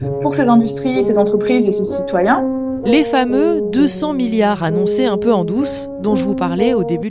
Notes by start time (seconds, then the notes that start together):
0.00 C#3
0.94 G#3
1.89 C#4
2.35 C4
2.83 A#3
3.28 G#3
3.75 F#3
4.67 G#3
5.59 C#4
6.10 C4
6.58 A#3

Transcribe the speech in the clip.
pour ces industries, ces entreprises et ces citoyens. Les fameux 200 milliards annoncés un peu en douce dont je vous parlais au début